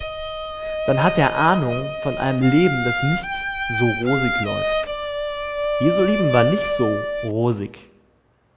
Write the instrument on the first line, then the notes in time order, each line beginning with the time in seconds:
violin
0.00 D#5
2.41 F5
3.22 G5
4.06 F5
4.44 D#5
4.86 D5